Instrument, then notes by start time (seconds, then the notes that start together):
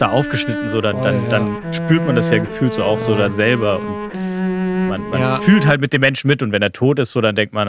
cello
0.00 D4
0.80 G#3
1.62 E3
2.47 A3
3.27 G#3
4.12 F#3
4.95 G#3